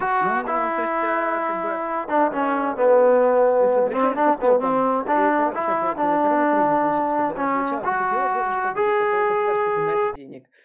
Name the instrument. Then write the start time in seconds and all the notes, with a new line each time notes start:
trombone
0.00 F#4
0.46 E4
2.08 D4
2.32 C#4
2.76 B3
3.92 C4
4.15 D4
4.41 B3
4.59 C4
5.07 D4
5.54 E4
5.96 D4
7.36 C#4
7.84 F#4
8.75 G#4